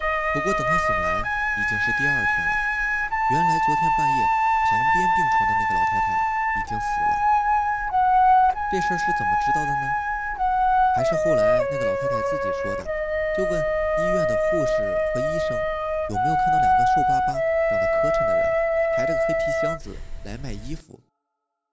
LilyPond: \new Staff \with { instrumentName = "flute" } { \time 4/4 \tempo 4 = 97 dis''2 gis''2~ | gis''4 a''2.~ | a''2~ a''8. gis''4~ gis''16~ | gis''8. fis''4 gis''2~ gis''16~ |
gis''8. fis''4 e''16 dis''8. cis''4~ cis''16~ | cis''8. dis''2.~ dis''16~ | dis''2 fis''2 | e''1 | }